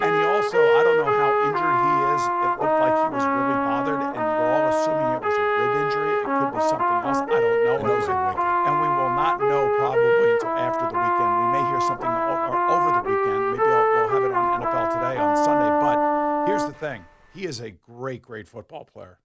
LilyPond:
\new Staff \with { instrumentName = "trombone" } { \time 4/4 \tempo 4 = 115 gis'4 ais'4 gis'4 f'4~ | f'4 dis'4 cis'2 | dis'2 gis'2 | cis'8 dis'8 f'8 cis'8 ais'4 gis'8 fis'8 |
f'2 gis'4 ais'4 | e'4 f'2 e'4 | f'4 g'4 a'4 g'8 f'8 | e'4 d'2. | }